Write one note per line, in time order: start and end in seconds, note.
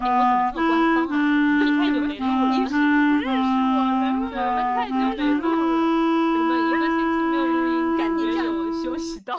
0.00 0.53 B3
0.54 1.08 E4
1.08 2.16 D4
2.17 2.69 C4
2.69 3.23 D4
3.23 4.31 C4
4.33 4.87 B3
4.87 5.14 C4
5.16 5.40 D4
5.40 9.18 E4